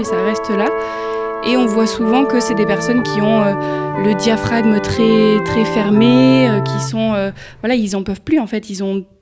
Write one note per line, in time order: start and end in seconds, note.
0.00 1.49 A3
0.00 1.99 E4
0.00 2.95 A4
0.00 1.99 C#5
1.49 1.98 G3
1.98 2.46 F#3
1.98 2.97 A3
1.98 3.94 D5
2.46 2.95 E3
2.96 3.92 D3
2.96 4.94 D4
2.96 3.45 G4
3.49 3.94 F#4
3.92 4.91 G3
3.92 6.89 G4
3.92 4.92 B4
4.92 5.90 E3
4.92 5.43 C4
4.92 5.90 C5
5.45 5.90 D4
5.90 6.89 C3
5.90 6.89 E4
5.90 6.92 A4